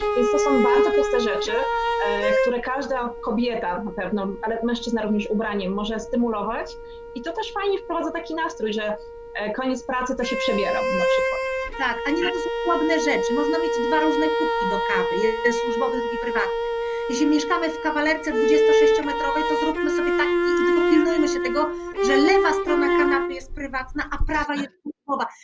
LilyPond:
\new Staff \with { instrumentName = "violin" } { \time 4/4 \tempo 4 = 82 gis'2 ais'4 c''8 ais'8~ | ais'1~ | ais'1~ | ais'2 c''2 |
ais'1~ | ais'1~ | ais'4 a'4 ais'4 f'4~ | f'2 g'4 f'4 | }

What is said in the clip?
Więc to są bardzo proste rzeczy, e, które każda kobieta na pewno, ale mężczyzna również ubraniem może stymulować. I to też fajnie wprowadza taki nastrój, że koniec pracy, to się przebieram na przykład. Tak, a nie na to są ładne rzeczy. Można mieć dwa różne kubki do kawy, jeden służbowy, drugi prywatny. Jeśli mieszkamy w kawalerce 26-metrowej, to zróbmy sobie tak i, tylko pilnujmy się tego, że lewa strona kanapy jest prywatna, a prawa jest służbowa.